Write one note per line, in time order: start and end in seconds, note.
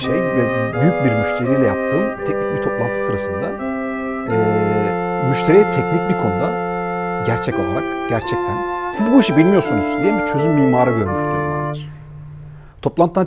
0.00 0.72 C4
0.00 0.72 G4
0.00 0.71 C5
0.00 0.73 D#5
0.72 1.44 B3
0.72 1.43 G#4
0.72 1.43 D5
0.72 1.44 F5
1.43 2.15 C4
1.43 4.26 G4
1.43 2.14 C5
1.43 2.16 D#5
2.16 3.59 G3
2.16 3.57 B4
2.16 3.58 D5
3.57 4.30 C4
3.57 8.92 C5
3.57 4.29 E5
4.26 7.50 F3
4.26 7.48 A4
4.26 7.51 F5
7.50 8.21 E4
7.50 8.21 G4
7.50 8.20 G5
8.20 8.93 F4
8.20 9.27 A5
8.93 9.64 C#4
8.93 10.01 E4
8.93 11.83 A4
9.29 9.64 G5
9.64 10.36 D4
9.64 10.35 F5
10.01 10.72 D4
10.37 11.08 A3
10.37 11.06 E5
10.73 11.05 C#4
11.05 11.80 D3
11.05 11.76 F4
11.05 11.78 D5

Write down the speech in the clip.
şey, büyük bir müşteriyle yaptığım teknik bir toplantı sırasında e, müşteriye teknik bir konuda gerçek olarak gerçekten siz bu işi bilmiyorsunuz diye bir çözüm mimarı görmüşlüğüm vardır. Toplantıdan